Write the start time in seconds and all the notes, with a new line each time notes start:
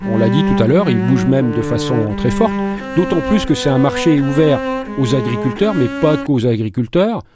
0.01 G3
0.67 F#3
1.39 D3
2.08 G3
2.79 C4
3.47 B3
4.20 C4
4.86 G#3
5.59 C#4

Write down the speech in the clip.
On l'a dit tout à l'heure, il bouge même de façon très forte. D'autant plus que c'est un marché ouvert aux agriculteurs, mais pas qu'aux agriculteurs.